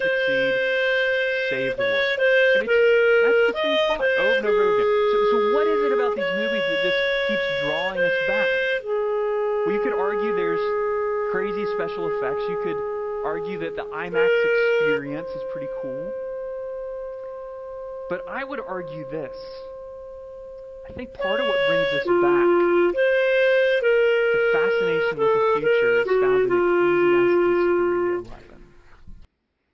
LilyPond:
\new Staff \with { instrumentName = "clarinet" } { \time 4/4 \tempo 4 = 68 c''2 cis''8 c''8 ais'4 | dis''8 c''8 gis'2 cis''4~ | cis''4 c''4 gis'2~ | gis'1 |
ais'4 c''2.~ | c''1 | cis''4 f'4 c''4 ais'4~ | ais'8 a'8 ais'8 fis'8 f'2 | }